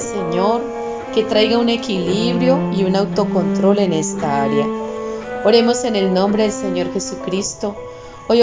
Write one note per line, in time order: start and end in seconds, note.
0.00 1.02 A#3
1.02 2.08 C4
2.09 3.14 F3
3.15 4.20 G3
4.21 5.23 A3
5.23 6.28 B3
6.31 7.36 C4